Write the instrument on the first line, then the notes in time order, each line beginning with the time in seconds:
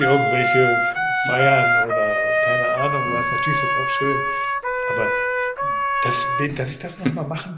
trumpet
0.00 F5
0.94 F#5
1.38 F5
1.89 D#5
2.77 C#5
4.63 B4
5.56 C#5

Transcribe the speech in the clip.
irgendwelche Feiern oder keine Ahnung was. Natürlich ist das auch schön, aber das, dass ich das nochmal machen